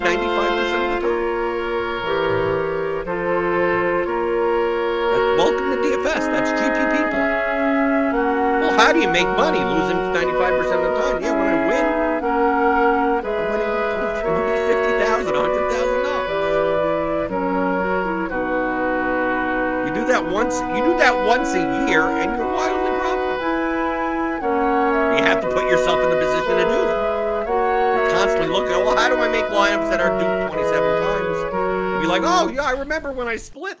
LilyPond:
<<
  \new Staff \with { instrumentName = "flute" } { \time 4/4 \tempo 4 = 59 f''4 cis''2 c''4 | cis''2 dis''4 e''4 | fis''2 dis''4 e''4 | fis''4 e''2 d''8 cis''8 |
d''4 cis''4 b'2 | fis''2. gis''4 | fis''8 e''8 dis''4 e''4 fis''8 e''8 | dis''4 e''4 dis''8 cis''4. | }
  \new Staff \with { instrumentName = "oboe" } { \time 4/4 c''4 ais'2 a'4 | ais'2 gis'2 | fis'4 ais'4 b'8 ais'8 gis'4 | ais'4 b'4 cis''4 b'4~ |
b'4 ais'4 fis'2 | b'4. ais'8 b'2 | cis''4 b'2 cis''4 | b'4. ais'8 b'4 ais'4 | }
  \new Staff \with { instrumentName = "clarinet" } { \time 4/4 f'2 g'4 f'4~ | f'4 fis'4 dis'4 cis'4~ | cis'4 fis'2 e'8 dis'8 | cis'4 gis'4 fis'2 |
g'8 e'8 cis'8 fis'16 e'16 dis'2~ | dis'4 e'4 fis'4 e'4 | cis'4 fis'4 gis'4 fis'4~ | fis'4 e'8 fis'8 gis'4 fis'8 e'8 | }
  \new Staff \with { instrumentName = "bassoon" } { \time 4/4 a4 ais4 e4 f4 | ais2 c'4 cis'4 | ais4 fis4 b4 cis'8 b8 | ais4 gis4 ais4 b4 |
e4 fis4 b,2 | b4 cis'4 dis'4 e'4 | ais4 b4 ais8 gis8 ais4 | b8 dis'8 gis8 fis8 e4 fis4 | }
>>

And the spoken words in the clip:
95% of the time. That welcome to DFS. That's GPP play. Well, how do you make money losing 95% of the time? Yeah, when I win, I'm winning, I'm winning $50,000, $100,000. You do that once, you do that once a year and you're wildly profitable. But you have to put yourself in the position to do that. If you're constantly looking well, how do I make lineups that are duped 27 times? You'd be like, oh, yeah, I remember when I split